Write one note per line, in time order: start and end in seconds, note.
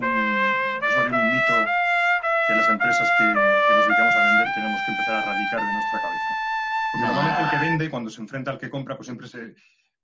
0.01 0.81 C5
0.81 1.09 D5
1.11 1.66 E5
1.66 2.21 F5
2.22 2.78 E5
2.79 3.34 F5
3.34 3.89 D5
3.89 4.44 F5
4.44 5.56 G5
5.56 7.79 A5